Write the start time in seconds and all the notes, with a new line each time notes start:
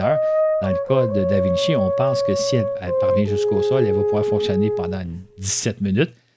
0.00 D#5
0.64 C#5
0.87 C5
1.08 C#5
2.85 C5
3.24 G#4